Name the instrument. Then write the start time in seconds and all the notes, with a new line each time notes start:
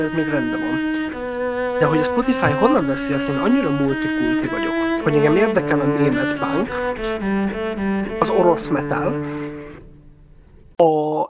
cello
0.00 D#4
1.12 B3
2.23 C4
2.79 C#4
3.88 D#4
4.46 E4
5.00 A3
5.57 D3
6.12 D4
6.37 C#4
6.68 B3
6.97 A3
7.20 G3
7.53 A3
7.77 G3
8.08 A3
8.60 D3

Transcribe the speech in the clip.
ez még rendben van. De hogy a Spotify honnan veszi azt, én annyira multikulti vagyok, hogy engem érdekel a német punk, az orosz metal, a